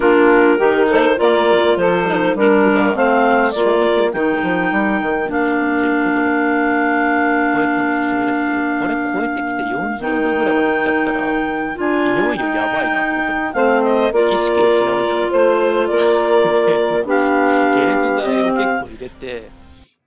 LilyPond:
<<
  \new Staff \with { instrumentName = "clarinet" } { \time 4/4 \tempo 4 = 102 ais'4. c''8 d''4 c''4 | ais'4 f''4 d''4 g''4~ | g''4 f''2.~ | f''1~ |
f''4 g''2. | gis''4 g''2 f''8 dis''8 | d''2 c''4 d''4~ | d''4 f''2 dis''8 f''8 | }
  \new Staff \with { instrumentName = "saxophone" } { \time 4/4 f'4 g'8 a'8 ais'4 a'4 | ais'4 c''4 ais'2~ | ais'1~ | ais'1~ |
ais'1~ | ais'2. c''4 | ais'2 c''4 ais'4~ | ais'4 g'2. | }
  \new Staff \with { instrumentName = "clarinet" } { \time 4/4 d'4 dis'4 f'4. dis'8 | d'4 c'4 f'4 dis'4~ | dis'4 d'2.~ | d'1~ |
d'4 dis'2. | f'4 dis'2 c'4 | f'1~ | f'4 d'2 c'4 | }
  \new Staff \with { instrumentName = "bassoon" } { \time 4/4 ais4 dis4 ais4 f4 | g4 a4 ais4 dis8 f8 | g8 dis8 ais2.~ | ais1~ |
ais4 dis2. | d'4 dis'2 a4 | ais2 a4 ais4~ | ais4 b2 c'4 | }
>>